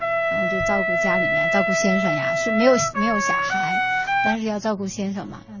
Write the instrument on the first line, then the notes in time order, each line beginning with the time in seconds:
trumpet
0.00 E5
2.94 C#5
3.49 F#5
4.06 G5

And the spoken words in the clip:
然后就照顾家里面，照顾先生呀，是没有没有小孩，但是要照顾先生嘛，